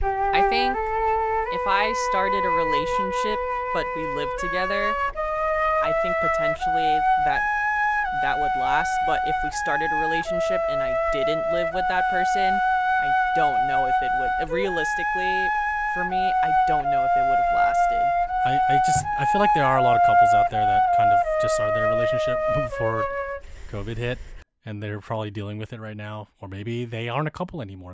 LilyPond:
\new Staff \with { instrumentName = "flute" } { \time 4/4 \tempo 4 = 82 g'4 a'4 b'2~ | b'2 cis''4 dis''4 | e''4 fis''4 gis''4 fis''4~ | fis''4 gis''4 e''2 |
fis''2.~ fis''8. b'16 | gis''2 fis''4 f''4~ | f''4 fis''4 gis''4 f''4 | fis''8 f''8 dis''2 cis''4 | }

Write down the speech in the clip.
I think if I started a relationship but we lived together, I think potentially that that would last. But if we started a relationship and I didn't live with that person, I don't know if it would. Realistically, for me, I don't know if it would have lasted. I, I just I feel like there are a lot of couples out there that kind of just started their relationship before COVID hit and they're probably dealing with it right now or maybe they aren't a couple anymore